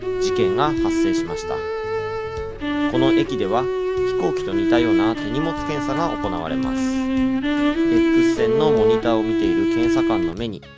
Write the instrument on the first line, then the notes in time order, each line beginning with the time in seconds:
viola
0.02 F#4
0.65 E4
1.27 A4
2.60 D4
2.93 E4
3.26 F#4
4.51 E4
5.14 D4
6.47 C4
7.42 D4
7.74 E4
8.36 A3
9.02 E4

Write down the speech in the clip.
事件が発生しました。この駅では飛行機と似たような手荷物検査が行われます。X 線のモニターを見ている検査官の目に